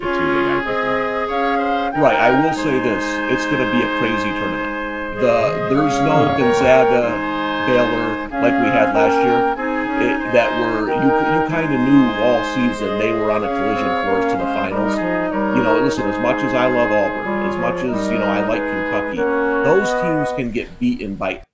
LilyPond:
<<
  \new Staff \with { instrumentName = "flute" } { \time 4/4 \tempo 4 = 94 cis''4 dis''4 f''4 g''4 | gis''1 | dis''4 f''4 g''4 gis''4~ | gis''4 f''4 g''4 gis''4~ |
gis''4 g''4 gis''2 | dis''4 f''2 dis''4 | cis''4 c''2 cis''4 | dis''4 b'4 cis''4 dis''4 | }
  \new Staff \with { instrumentName = "oboe" } { \time 4/4 gis'2 cis''8 c''8 ais'4 | c''1~ | c''4 cis''2 c''4~ | c''4 gis'4 ais'4 gis'4 |
c''4 ais'4 c''2~ | c''4 cis''4. c''8 ais'8 gis'8 | ais'4 gis'2. | ais'4 gis'4 fis'2 | }
  \new Staff \with { instrumentName = "clarinet" } { \time 4/4 f'4 gis'2 dis'4~ | dis'1 | gis'2 ais'4 dis'4~ | dis'4 cis'2 dis'4~ |
dis'1 | gis'2 cis'4 dis'4~ | dis'2. f'4 | dis'2 cis'4 b4 | }
  \new Staff \with { instrumentName = "bassoon" } { \time 4/4 cis'4 c'4 cis'4 dis'4 | gis1~ | gis4 cis'4 ais4 gis4~ | gis4 cis'8 c'8 ais4 c'8 cis'8 |
dis'4 dis4 gis2~ | gis4 cis'8 c'8 ais8 gis8 g8 f8 | g8 dis8 gis2 g8 f8 | g4 gis4 ais4 b4 | }
>>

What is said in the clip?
the two, they got to beat the one in their own bracket. Yeah. Right. I will say this: it's going to be a crazy tournament. The there's no oh. Gonzaga, Baylor like we had last year. It, that were you you kind of knew all season they were on a collision course to the finals. You know, listen, as much as I love Auburn, as much as you know I like Kentucky, those teams can get beaten by